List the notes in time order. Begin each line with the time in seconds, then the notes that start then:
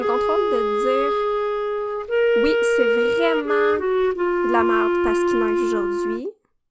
0.00 G#4
2.08 A#4
3.44 G#4
3.78 F#4
4.15 F4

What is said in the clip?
le contrôle de dire oui, c'est vraiment de la merde parce qu'il neige aujourd'hui,